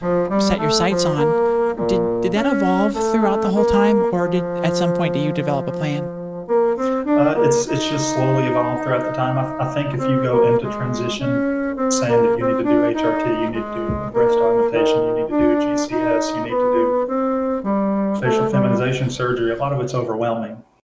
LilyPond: \new Staff \with { instrumentName = "bassoon" } { \time 4/4 \tempo 4 = 102 f8 g8 a8 f8 ais4 ais,4 | cis'4 a4 ais4 f4~ | f2. ais8 c'8 | d'8 ais8 dis'2.~ |
dis'4 c'8 ais8 gis4 cis'4 | c'8 ais8 c'8 d'8 dis'4 gis4 | ais4 dis4 d'4 dis'4 | b4 c'4 g4 a8 g8 | }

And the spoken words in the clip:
set your sights on. Did did that evolve throughout the whole time, or did at some point do you develop a plan? Uh, it's it's just slowly evolved throughout the time. I, I think if you go into transition saying that you need to do HRT, you need to do breast augmentation, you need to do GCS, you need to do facial feminization surgery, a lot of it's overwhelming